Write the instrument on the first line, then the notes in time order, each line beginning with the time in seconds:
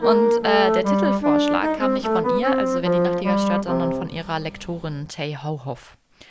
bassoon
0.00 A#3
0.42 A3
0.83 G3
1.20 D4
1.61 D#4
1.79 C4
2.03 A3
2.22 B3
2.41 C4
2.83 F3
3.23 G3
3.66 C3